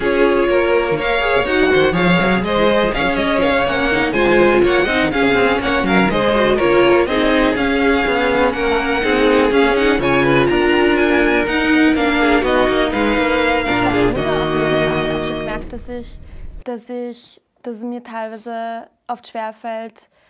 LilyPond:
<<
  \new Staff \with { instrumentName = "violin" } { \time 4/4 \tempo 4 = 123 cis''2 f''4 fis''4 | f''4 dis''4 f''8 dis''8 f''8 fis''8~ | fis''8 gis''4 fis''4 f''4 fis''8 | f''8 dis''4 cis''4 dis''4 f''8~ |
f''4. fis''2 f''8 | fis''8 gis''4 ais''4 gis''4 fis''8~ | fis''8 f''4 dis''4 f''4.~ | f''4 dis''2. | }
  \new Staff \with { instrumentName = "violin" } { \time 4/4 gis'4 ais'4 cis''4. c''8 | cis''4 c''4 cis''2~ | cis''8 c''4 cis''8 dis''8 gis'4 cis''8 | ais'8 c''4 ais'4 gis'4.~ |
gis'4. ais'4 gis'4.~ | gis'8 cis''8 b'8 ais'2~ ais'8~ | ais'4 gis'8 fis'4 b'4. | ais'8 gis'8 fis'2. | }
  \new Staff \with { instrumentName = "viola" } { \time 4/4 f'2 ais'8 gis'8 fis'4 | gis'2.~ gis'8 cis'8 | dis'8 f'4. dis'8 cis'4.~ | cis'8 gis'8 fis'8 f'4 dis'4 cis'8~ |
cis'2~ cis'8 dis'4 cis'8 | dis'8 f'2. dis'8~ | dis'8 d'4 dis'2~ dis'8 | d'4 ais2. | }
  \new Staff \with { instrumentName = "cello" } { \time 4/4 cis'4 ais2 dis'8 dis8 | f8 fis8 gis4 cis'4. ais8~ | ais8 gis4 ais8 c'8 cis'8 c'8 ais8 | fis8 gis4 ais4 c'4 cis'8~ |
cis'8 b4 ais4 c'4 cis'8~ | cis'8 cis4 d'2 dis'8~ | dis'8 ais4 b8 ais8 gis8 ais4 | ais,4 dis2. | }
>>